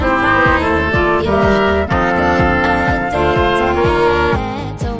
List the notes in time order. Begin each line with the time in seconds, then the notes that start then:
0.00 C4 E4 G4 C5
0.34 B3
0.59 A3 A4
0.91 F4 D5
1.24 G3 G4 A#4 E5
1.86 F3 C4 A4 F5
3.12 A3 F4 C5
3.74 A#3 A#4 C#5